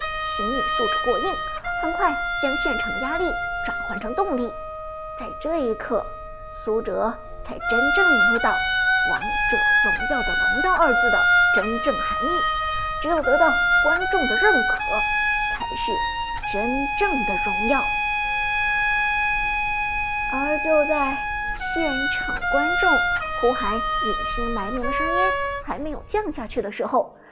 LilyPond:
\new Staff \with { instrumentName = "oboe" } { \time 4/4 \tempo 4 = 75 dis''2 f''2~ | f''4 dis''2.~ | dis''4. f''4 fis''4 gis''8~ | gis''8 fis''4 f''4 dis''4.~ |
dis''8 f''4 fis''4 gis''4 ais''8~ | ais''8 gis''2.~ gis''8~ | gis''2. fis''4 | f''4 dis''2 cis''4 | }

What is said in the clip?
心理素质过硬，很快将现场的压力转换成动力，在这一刻。苏哲才真正领会到“王者荣耀”的“荣耀”二字的真正含义。只有得到观众的认可，才是真正的荣耀。而就在现场观众呼喊“隐姓埋名”的声音还没有降下去的时候，